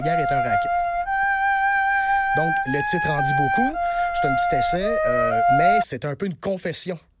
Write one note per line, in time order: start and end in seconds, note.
0.00 1.05 F5
1.05 2.64 G5
2.64 3.17 G#5
3.17 3.70 G5
3.72 4.78 F5
4.80 5.30 D#5
5.30 5.83 F5